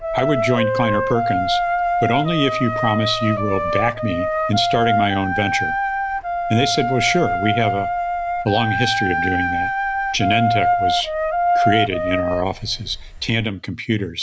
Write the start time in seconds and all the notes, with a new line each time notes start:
0.00 E5
0.56 C5
1.12 F5
2.24 D#5
3.36 D5
3.95 D#5
4.52 F5
5.08 G5
6.23 F5
8.45 G5
10.18 F5
11.03 D#5
11.31 F5
11.89 D#5